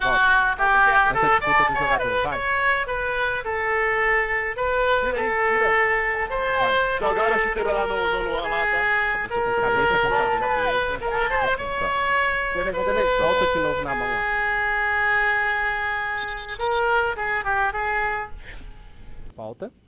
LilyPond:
\new Staff \with { instrumentName = "oboe" } { \time 4/4 \tempo 4 = 105 fis'4 g'4 a'8 d''8 cis''8 b'8 | cis''4 b'4 a'2 | b'4 a'2 c''4~ | c''16 a'4 ais'4. gis'4~ gis'16~ |
gis'16 ais'2 b'4 ais'8 c''16~ | c''16 cis''2 b'4.~ b'16~ | b'16 gis'2.~ gis'8.~ | gis'4 ais'4 gis'8 g'8 gis'4 | }